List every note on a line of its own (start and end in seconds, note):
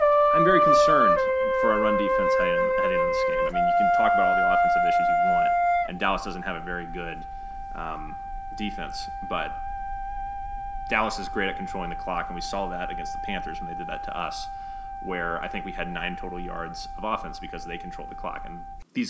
0.00 1.16 D5
1.16 3.51 C5
3.52 5.87 F5
5.87 18.81 G5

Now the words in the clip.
I'm very concerned for our run defense heading, heading into this game. I mean, you can talk about all the offensive issues you want, and Dallas doesn't have a very good um, defense, but Dallas is great at controlling the clock, and we saw that against the Panthers when they did that to us, where I think we had nine total yards of offense because they controlled the clock. And these